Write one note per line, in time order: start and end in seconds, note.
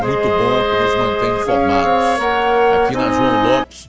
0.00 1.45 G#3
0.00 2.16 G#4
0.00 1.45 C5
0.00 1.46 D#5
1.45 1.81 C#4
1.45 2.91 C#5
1.45 2.18 F5
1.83 2.18 C4
2.16 2.91 A#3
2.16 2.89 A#4
2.16 2.92 F#5
2.92 3.64 C4
2.92 3.64 D#4
2.92 3.64 D#5
2.92 3.64 G#5